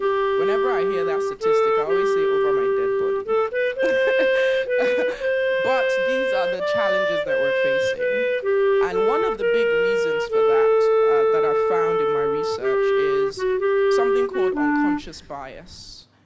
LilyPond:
\new Staff \with { instrumentName = "clarinet" } { \time 4/4 \tempo 4 = 128 g'2. a'4 | g'2. a'8 b'8 | c''2 b'4 c''4~ | c''2 d''4. c''8~ |
c''4 b'4 g'4 a'4 | ais'2 a'2~ | a'2. g'4~ | g'8 fis'8 g'4. fis'8 d'4 | }